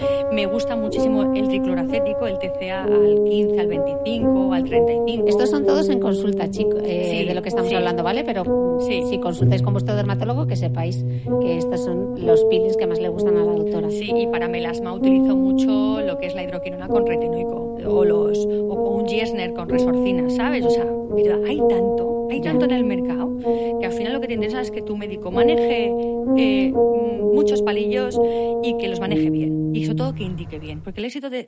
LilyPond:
\new Staff \with { instrumentName = "tuba" } { \time 4/4 \tempo 4 = 64 cis'4 c'4 cis'4 gis4 | cis'8 c'8 ais8 gis8 g4 gis4 | ais4 b4 b,2 | b4 a4 gis4 ais4 |
c'4 cis'4 ais4 gis4 | ais4 b4 ais8 gis8 ais4 | b4 ais4 gis4 ais4 | c'8 ais8 gis4 ais4 dis4 | }